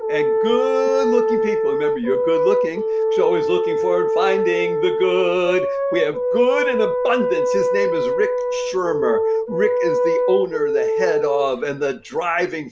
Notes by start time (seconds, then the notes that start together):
0.00 A4
2.03 B4
2.73 A4
5.42 C#5
6.12 B4
8.83 A4
9.47 B4
10.50 A4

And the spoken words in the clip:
and good looking people. Remember, you're good looking because you're always looking for and finding the good. We have good in abundance. His name is Rick Schirmer. Rick is the owner, the head of, and the driving